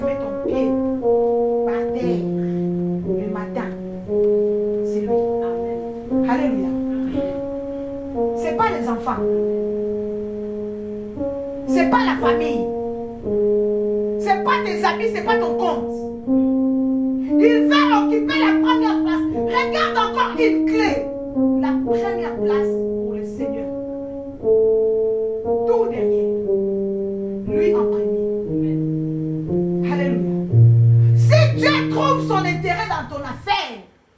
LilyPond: \new Staff \with { instrumentName = "tuba" } { \time 4/4 \tempo 4 = 59 cis'8 c'8 ais4 f4 fis4 | gis4 ais4 c'4 cis'4 | ais4 gis2 cis'8 c'8 | ais4 gis2 ais4 |
c'4 d'4 dis'4 ais4 | dis'8 cis'8 c'8 ais8 gis4 cis'4 | a4 ais8 gis8 g4 gis4 | dis4 f4 ais,4 dis4 | }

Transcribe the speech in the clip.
mets ton pied par terre le matin, c'est lui. Amen. Alléluia. Ce n'est pas les enfants. Ce n'est pas la famille. Ce n'est pas tes habits, ce n'est pas ton compte. Il va occuper la première place. Regarde encore une clé. La première place pour le Seigneur. Tout derrière. Lui en premier. Alléluia. Si Dieu trouve son intérêt dans ton affaire,